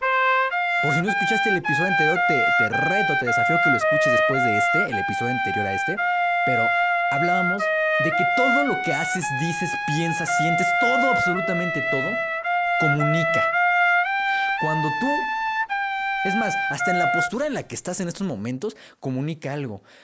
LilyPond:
\new Staff \with { instrumentName = "trumpet" } { \time 4/4 \tempo 4 = 111 c''4 f''4 g''4 gis''8 g''8 | f''4 g''4 f''4 dis''4 | f''4 g''2 f''4~ | f''2 dis''4 f''4 |
fis''4 gis''2 f''4~ | f''4 e''2 f''4 | e''4 f''4 g''4 a''4~ | a''4 g''2 f''4 | }